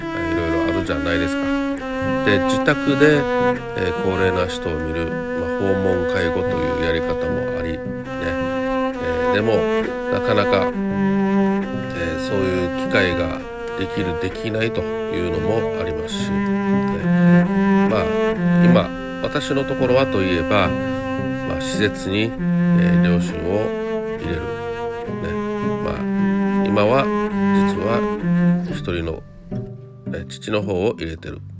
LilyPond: \new Staff \with { instrumentName = "cello" } { \time 4/4 \tempo 4 = 67 e'4 cis'4 c'4 cis'8 b8 | ais4 b2.~ | b4 c'4 b8 a8 b4 | g4 c'2 ais4 |
a2 g4 f8 g8 | a8 f8 c'2.~ | c'4 f4 a4 ais4 | gis4 g4 gis8 g8 gis8 f8 | }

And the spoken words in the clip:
いろいろあるじゃないですか。で自宅で、えー、高齢な人を見る、まあ、訪問介護というやり方もありね、えー、でもなかなか、えー、そういう機会ができるできないというのもありますし、ね、まあ今私のところはといえば、まあ、施設に、え両親を入れる、ね、まあ今は実は一人の、ね、父の方を入れてる。